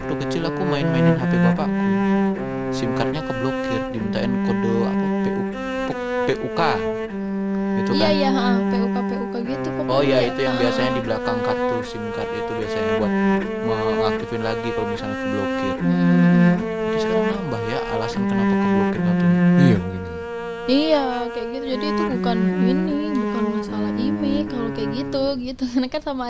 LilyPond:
\new Staff \with { instrumentName = "cello" } { \time 4/4 \tempo 4 = 76 c8 d8 e8 f8 g4 c4 | c'4 g2 c'8 b8 | a4 g2. | c4 c'4 b4 ais4 |
a8 g8 a4 ais4 c'4 | f4 a4 ais4 g4 | f4 ais2~ ais8 gis8 | fis4 gis4 gis,4 cis4 | }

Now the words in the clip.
waktu kecil aku main-mainin HP bapakku. SIM cardnya keblokir, dimintain kode apa PU Puk- PUK. Itu iya kan. iya ha, PUK PUK gitu pokoknya Oh iya ya. itu yang Ha, ha. biasanya di belakang kartu SIM card itu biasanya buat mengaktifin lagi kalau misalnya keblokir. Mm, mm, mm. Jadi sekarang nambah ya alasan kenapa keblokir kartunya. Iya, mungkin itu. Iya kayak gitu jadi itu bukan ini bukan masalah email kalau kayak gitu gitu karena kan sama